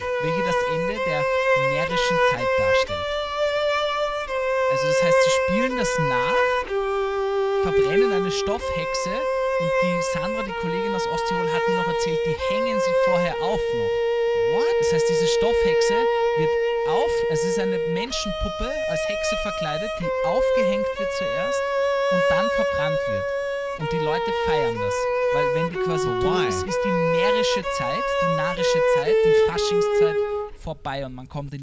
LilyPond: \new Staff \with { instrumentName = "violin" } { \time 4/4 \tempo 4 = 63 b'4 c''4 b'8 c''8 d''4~ | d''8 c''4. b'4 g'4~ | g'4 c''2 ais'4~ | ais'4 c''4 ais'2~ |
ais'2. dis''4~ | dis''4 c''4 cis''2~ | cis''4 ais'4 b'4 fis'4 | b'4 cis''4 b'8 a'8 gis'4 | }